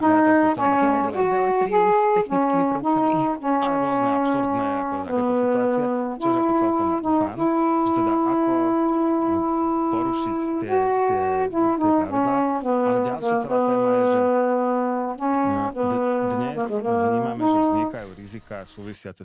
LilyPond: \new Staff \with { instrumentName = "saxophone" } { \time 4/4 \tempo 4 = 107 dis'4 cis'4 fis'4 gis'4 | cis'4 dis'4 cis'2~ | cis'4 b2 e'4~ | e'8 dis'8 e'2.~ |
e'2. fis'4~ | fis'8 e'8 dis'8 cis'4 b4 ais8 | b2. cis'4 | b4. ais16 gis16 ais4 dis'4 | }